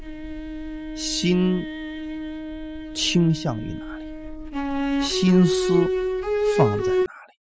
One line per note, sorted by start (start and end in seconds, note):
0.00 4.52 D#4
4.52 5.09 C#4
5.09 6.22 F#4
6.22 6.78 G#4
6.78 7.06 F#4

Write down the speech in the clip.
心倾向于哪里？心思放在哪里？